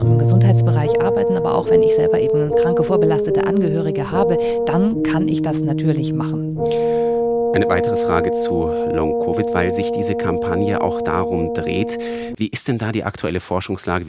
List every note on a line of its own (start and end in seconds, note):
0.00 0.82 A#2
0.82 1.64 A#3
1.64 2.47 A3
2.50 2.87 A#3
2.87 3.27 G#3
3.27 4.09 G3
4.12 4.91 A#3
4.91 6.56 D#3
6.58 12.33 A#3